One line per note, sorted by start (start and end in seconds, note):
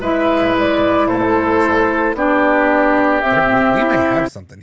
0.00 1.08 G#3
0.00 2.15 E4
0.00 1.07 B4
0.00 0.56 E5
0.58 1.07 D5
1.07 2.14 A3
1.07 2.15 A4
1.07 2.15 C5
2.14 3.21 B3
2.14 3.22 D4
2.14 4.29 G4
2.14 3.21 D5
3.21 4.29 C4
3.21 3.77 C4
3.21 4.28 E5
3.77 4.29 E4